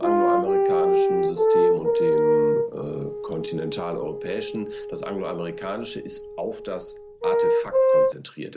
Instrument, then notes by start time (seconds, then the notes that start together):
horn
0.02 F4
0.44 G4
1.36 A4
1.84 A#4
2.72 G#4
7.21 A#4
7.71 C5